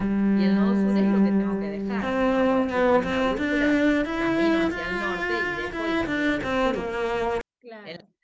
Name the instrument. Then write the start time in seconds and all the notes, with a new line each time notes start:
cello
0.00 G3
2.02 C4
2.69 B3
3.03 C4
3.37 D4
4.05 E4
4.70 F4
5.72 E4
6.06 D4
6.43 C4
6.74 A#3